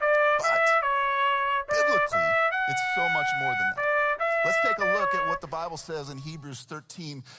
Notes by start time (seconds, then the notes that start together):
0.00 D5
0.43 E5
0.81 C#5
1.68 D5
2.11 E5
2.51 F#5
3.76 D5
4.19 E5
4.79 D5
4.99 C#5